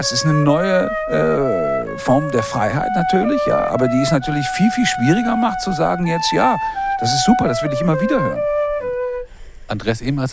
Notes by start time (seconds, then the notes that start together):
0.00 C#5
0.44 D#5
1.38 E5
1.85 C#5
2.77 F#5
3.23 D5
3.71 E5
4.19 F#5
6.03 A5
6.74 G5
6.97 F#5
7.43 E5
7.65 D5
7.91 C5
8.34 D5
8.80 B4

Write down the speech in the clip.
es ist eine neue äh, Form der Freiheit natürlich, ja, aber die es natürlich viel, viel schwieriger macht zu sagen jetzt, ja, das ist super, das will ich immer wieder hören. Andreas, eben als